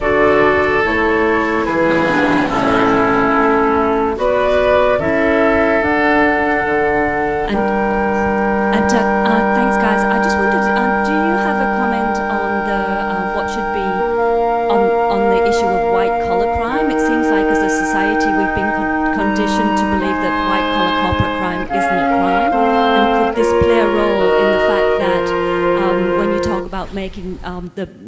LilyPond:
<<
  \new Staff \with { instrumentName = "flute" } { \time 4/4 \tempo 4 = 72 d''4 cis''4 b'4 a'4~ | a'4 d''4 e''4 fis''4~ | fis''4 g''2.~ | g''1~ |
g''4 f''2. | g''2. ais''4 | gis''2 f''2 | cis''4 dis''4 c''2 | }
  \new Staff \with { instrumentName = "oboe" } { \time 4/4 a'2 gis'4 e'4~ | e'4 b'4 a'2~ | a'4 ais'2.~ | ais'1~ |
ais'1~ | ais'1 | c''2 gis'8 ais'8 c''4 | ais'1 | }
  \new Staff \with { instrumentName = "clarinet" } { \time 4/4 fis'4 e'4. d'8 cis'4~ | cis'4 fis'4 e'4 d'4~ | d'1~ | d'1~ |
d'1 | dis'1~ | dis'2 cis'4 c'4 | f'4 fis'4 f'2 | }
  \new Staff \with { instrumentName = "bassoon" } { \time 4/4 d4 a4 e4 a,4 | a4 b4 cis'4 d'4 | d4 g2.~ | g1~ |
g8. ais2.~ ais16 | dis2 dis'4 g4 | gis2 cis'4 a4 | ais4 dis4 f2 | }
>>